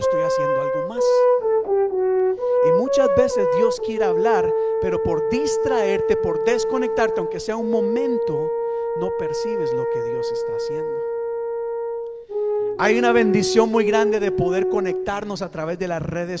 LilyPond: \new Staff \with { instrumentName = "horn" } { \time 4/4 \tempo 4 = 127 c''2 b'4 a'8 g'8 | fis'4 b'4 cis''4 b'4 | a'1~ | a'1 |
ais'1~ | ais'1~ | ais'2 gis'4 fis'4~ | fis'4 gis'4 fis'2 | }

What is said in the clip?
estoy haciendo algo más. Y muchas veces Dios quiere hablar, pero por distraerte, por desconectarte, aunque sea un momento, no percibes lo que Dios está haciendo. Hay una bendición muy grande de poder conectarnos a través de las redes